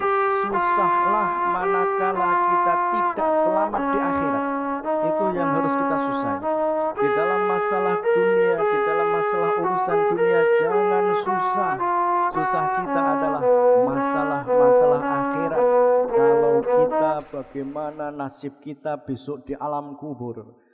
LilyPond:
\new Staff \with { instrumentName = "trombone" } { \time 4/4 \tempo 4 = 112 g'4 f'2 g'4 | f'2 dis'4 cis'4~ | cis'4 dis'4 cis'2 | dis'4 gis'2 ais'4 |
gis'2 fis'8 gis'8 ais'4 | gis'4 fis'4 f'4 fis'4 | cis'4 b4 cis'4 b4 | cis'4 b4 ais4 b8 dis'8 | }